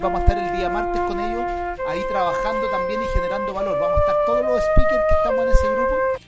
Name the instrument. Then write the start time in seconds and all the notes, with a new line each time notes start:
flute
0.00 F4
1.77 C5
3.56 D5
4.41 D#5
5.28 C5